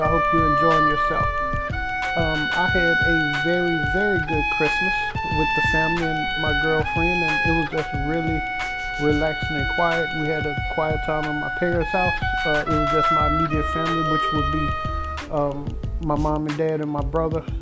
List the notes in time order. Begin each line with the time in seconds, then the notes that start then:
0.00 D5
1.71 F#5
4.27 G#5
5.14 A5
6.00 F#5
6.84 G#5
7.71 F#5
11.80 G#5
12.21 F#5
12.65 E5
13.48 D#5